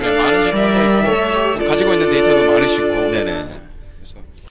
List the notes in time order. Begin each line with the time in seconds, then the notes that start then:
0.00 D4 A4 D5 F5
0.51 G3 A#4 E5
1.04 A3 A4 C#5
1.34 G4
1.57 D4 F4 A4 D5